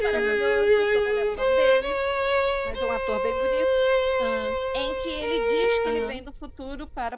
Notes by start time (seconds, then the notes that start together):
0.00 G#4
1.37 C5
1.82 C#5
2.74 C5
5.20 A#4